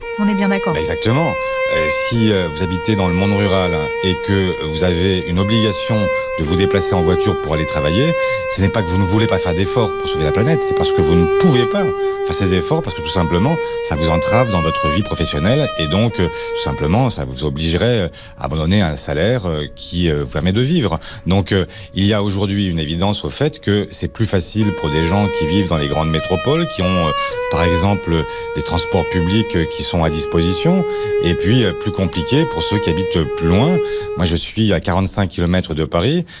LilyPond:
\new Staff \with { instrumentName = "violin" } { \time 4/4 \tempo 4 = 56 ais'4 c''4 ais'2~ | ais'4 c''4 g'4 c''4 | ais'4 g'2. | ais'4 c''8 cis''8 dis''4 ais'4 |
cis''1~ | cis''2. ais'4 | dis''4 cis''8 b'8 ais'2 | gis'2 ais'4 gis'4 | }